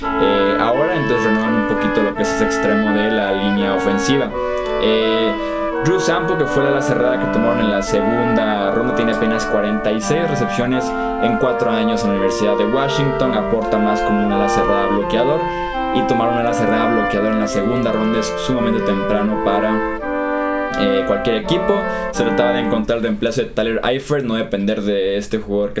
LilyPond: <<
  \new Staff \with { instrumentName = "flute" } { \time 4/4 \tempo 4 = 84 a'8 b'8 cis''4 d''4 e''4 | fis''2 d''4 e''8 d''8 | cis''4 d''4 e''2 | d''2. f''4 |
d''2 e''4 f''4 | g''8 a''16 ais''16 a''4 g''4 f''4 | e''4 d''2 c''4 | d''4 e''4 d''8 c''8 ais'4 | }
  \new Staff \with { instrumentName = "oboe" } { \time 4/4 e'4 a'4. gis'8 a'4~ | a'8 b'8 cis''4 b'2 | fis'2 b'4 a'4 | fis'2 g'4 f'4~ |
f'4 ais'2 c''4 | d''4 c''2 d''4~ | d''8 c''4. b'4 a'4 | g'2 a'4 g'4 | }
  \new Staff \with { instrumentName = "clarinet" } { \time 4/4 cis'8 d'8 e'4 d'4 cis'4 | d'4 cis'4 fis'4 e'4~ | e'4 d'2 cis'4 | a2 ais4 c'4 |
ais4 f'4 g'4 f'4~ | f'2 e'4 d'4 | e'8 g'8 a'4 g'4 e'4 | d'4 c'4 a4 d'4 | }
  \new Staff \with { instrumentName = "bassoon" } { \time 4/4 a,4 a4 b4 a4 | d'4 ais4 b8 a8 gis4 | ais4 b8 a8 g4 a4 | d2 g4 a4 |
ais2 a8 g8 a4 | ais4 f4 c'4 b4 | c'4 f4 g4 a4 | b4 c'4 fis4 g4 | }
>>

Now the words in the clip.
eh, ahora. Entonces renuevan un poquito lo que es ese extremo de la línea ofensiva. Eh, Drew Sample, que fue la ala cerrada que tomaron en la segunda ronda, tiene apenas 46 recepciones en 4 años en la Universidad de Washington. Aporta más como una ala cerrada bloqueador. Y tomar una ala cerrada bloqueador en la segunda ronda es sumamente temprano para eh, cualquier equipo. Se trataba de encontrar el reemplazo de Tyler Eifert, no depender de este jugador que